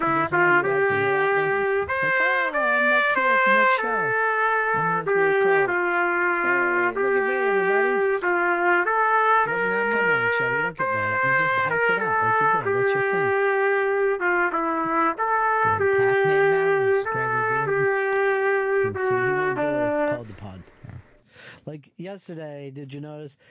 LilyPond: \new Staff \with { instrumentName = "trumpet" } { \time 4/4 \tempo 4 = 95 e'8 f'8 g'2 c''4 | d''4 c''4 a'2 | g'4 f'2 g'4~ | g'4 f'4 a'4 ais'4~ |
ais'4 c''4. ais'8 a'4 | g'2~ g'8 f'8 e'4 | a'4 g'2 a'4 | g'2 fis'4 d'4 | }